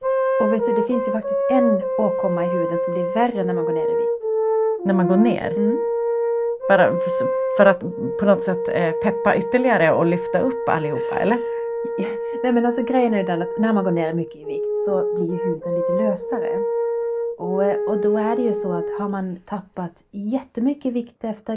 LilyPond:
\new Staff \with { instrumentName = "horn" } { \time 4/4 \tempo 4 = 100 c''4 ais'8 c''8 cis''4 c''4~ | c''4. ais'4. a'4 | f'4 ais'2 c''4~ | c''4 ais'2.~ |
ais'1~ | ais'1 | gis'4. ais'8 c''4 ais'4~ | ais'4 gis'2. | }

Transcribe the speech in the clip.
Och vet du, det finns ju faktiskt en åkomma i huden som blir värre när man går ner i vikt. När man går ner. Mm. Bara för, att på något sätt eh, peppa ytterligare och lyfta upp allihopa, eller? Nej men alltså grejen är den att när man går ner mycket i vikt så blir ju huden lite lösare. Och, eh, och då är det ju så att har man tappat jättemycket vikt efter